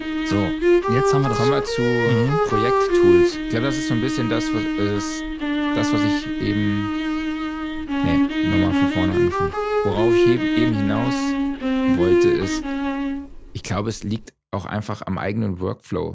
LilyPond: \new Staff \with { instrumentName = "viola" } { \time 4/4 \tempo 4 = 145 dis'4. f'8 g'4 gis'4 | ais'4. gis'8 g'4 f'4 | dis'1~ | dis'4 d'2 dis'4~ |
dis'2. cis'4 | dis'4 cis'8 dis'8 f'8 g'8 gis'4 | f'4 dis'4 cis'2 | c'4 f'4 dis'8 cis'4. | }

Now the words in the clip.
So, jetzt haben wir das. Kommen wir zu Mhm. Projekttools. Ich glaube, das ist so ein bisschen das, was ist das, was ich eben. Nee, nochmal von vorne angefangen. Worauf ich eben hinaus wollte, ist, ich glaube, es liegt auch einfach am eigenen Workflow.